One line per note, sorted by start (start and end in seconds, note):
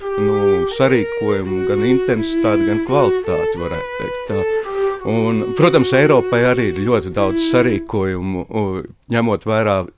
0.00 0.70 G4
0.70 1.42 A#4
1.44 2.16 F#4
2.16 2.87 E4
2.87 3.23 F#4
3.23 3.56 A4
3.56 4.28 B4
4.28 4.64 A4
4.64 4.99 G4
4.99 7.14 F#4
7.17 7.88 E4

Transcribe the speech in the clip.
nu, sarīkojumu, gan intensitāti, gan kvalitāti, varētu teikt tā. Un, protams, Eiropai arī ir ļoti daudz sarīkojumu, ņemot vērā